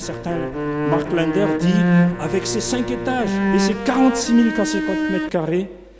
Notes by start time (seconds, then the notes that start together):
0.00 A#2
0.30 C3
0.52 D3
1.07 D#3
1.60 F3
2.11 A#2
3.21 G3
3.72 A#3
4.24 D#4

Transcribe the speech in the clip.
certain Mark Lander dit avec ses cinq étages et ses 46 450 mètres carrés,